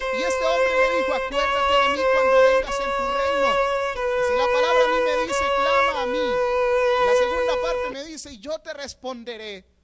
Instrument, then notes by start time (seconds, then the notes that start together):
violin
0.00 C5
1.31 C#5
1.96 C5
2.66 C#5
3.95 B4
5.27 C#5
5.93 B4